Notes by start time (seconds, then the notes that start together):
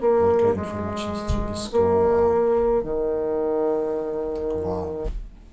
0.00 A#3
0.55 G#3
1.72 A#3
2.83 D#3